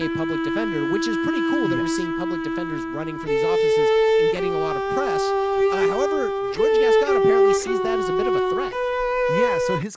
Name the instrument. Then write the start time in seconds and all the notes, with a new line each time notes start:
violin
0.00 E4
3.26 A4
4.37 G4
6.57 A4
7.06 G4
7.66 F#4
8.71 B4